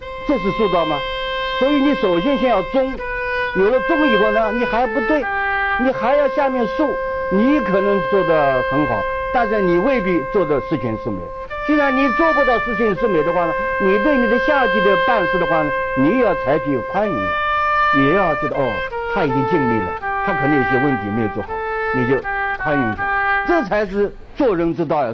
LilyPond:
\new Staff \with { instrumentName = "oboe" } { \time 4/4 \tempo 4 = 81 c''1 | b'4 c''4 b'8 a'8 g'4 | c''1~ | c''2.~ c''8 d''8~ |
d''4. c''2~ c''8~ | c''2. d''4~ | d''4 c''8 ais'8 a'4 g'4~ | g'4 a'4 g'8 fis'8 g'4 | }